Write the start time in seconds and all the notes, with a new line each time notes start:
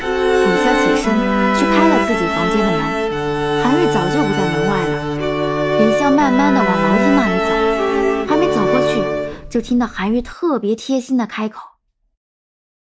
0.00 C4 F#4 A4 F#5
0.52 D4
1.02 G3 B3 B4 E5
1.57 E4
2.08 A3 C#4 A4
3.09 D3 D4 F#5
5.19 F#4 D5
6.18 G3 B4 E5
7.23 A3 C#4 A4
7.77 G4
8.26 D3 A3 F#4 D5